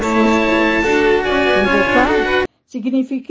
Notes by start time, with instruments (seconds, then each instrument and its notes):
0.00 double bass A3, cello E4, violin C#5, oboe A5
0.82 double bass D4, cello F#4, violin A4
1.24 double bass C#4, violin D5, oboe G#5
1.44 double bass B3
1.64 double bass C#4, cello F4, violin C#5
1.86 double bass D4
2.06 cello F#4, violin A4, oboe F#5
2.25 violin B4